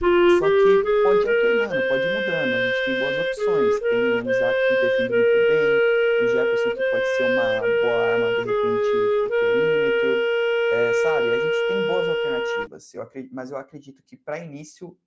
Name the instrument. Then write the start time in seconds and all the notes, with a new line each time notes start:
clarinet
0.01 F4
0.41 G4
0.83 G#4
1.24 A#4
1.69 C5
3.36 G#4
3.80 A#4
4.25 C5
5.09 A#4
6.76 C5
7.61 A#4
8.45 G#4
9.28 A#4